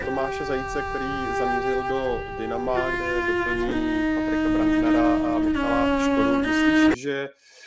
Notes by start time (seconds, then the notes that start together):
0.02 G4
2.75 F4
3.71 D#4
5.54 C#4
6.44 D#4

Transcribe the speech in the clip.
Tomáše Zajíce, který zamířil do Dynama, kde doplní Patrika Brandnera a Michala Škodu. Myslíš, že